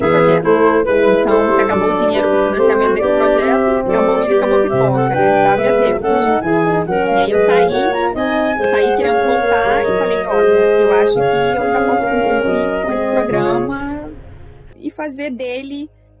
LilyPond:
<<
  \new Staff \with { instrumentName = "flute" } { \time 4/4 \tempo 4 = 140 e''4 c''4 b'4 c''4 | d''4 b'4 c''4 d''4 | e''4 d''2 e''8 fis''8 | g''4 e''4 fis''4 gis''4 |
fis''8 f''8 dis''8 f''8 fis''8 ais''8 gis''4~ | gis''8 fis''8 f''2 dis''4~ | dis''2 f''2~ | f''4 dis''2 cis''4 | }
  \new Staff \with { instrumentName = "clarinet" } { \time 4/4 gis'4 e'4 b'4 a'4~ | a'4 g'4. fis'8 g'4~ | g'4 a'4 g'4. a'8 | b'2 a'4 gis'4 |
ais'4 b'4 cis''4 dis''4 | c''4 cis''2. | c''2 cis''4 gis'4 | ais'2 gis'2 | }
  \new Staff \with { instrumentName = "horn" } { \time 4/4 b4 a4 e'2 | d'2 c'4 d'4 | c'2 b4 c'4 | d'4 b4 cis'8 dis'8 e'8 dis'8 |
cis'4 gis'4 fis'8 f'8 dis'4 | gis'2 ais'2 | gis'2. cis'4~ | cis'2 c'4 f'4 | }
  \new Staff \with { instrumentName = "tuba" } { \time 4/4 e4 a4 gis4 a8 g8 | fis4 g4 a4 b4 | c'4 fis4 g4 c4 | g4 gis4 a4 e4 |
fis4 gis4 ais4 c'4 | gis4 cis'8 c'8 ais8 gis8 fis4 | gis2 cis4 cis'8 c'8 | ais8 gis8 fis4 gis4 cis4 | }
>>